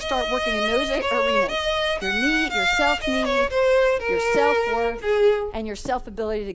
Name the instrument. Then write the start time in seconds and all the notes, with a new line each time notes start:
violin
0.00 D#5
1.01 C#5
1.48 D#5
2.01 F#5
2.49 F5
3.01 D#5
3.25 C#5
3.50 C5
3.99 A#4
5.02 G#4